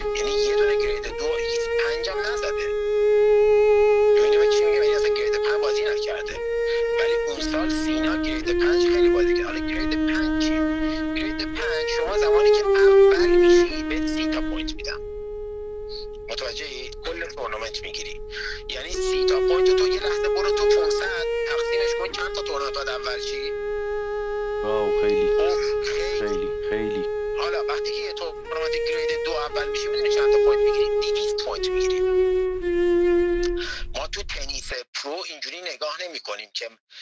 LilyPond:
\new Staff \with { instrumentName = "viola" } { \time 4/4 \tempo 4 = 57 gis'4 ais'4 gis'2~ | gis'2 ais'4 dis'4 | f'4 dis'2 ais'8 gis'8 | g'8 f'8 dis'4 gis'2~ |
gis'2 fis'4 gis'4 | ais'4 gis'2.~ | gis'2. ais'4 | gis'2 fis'4 f'4 | }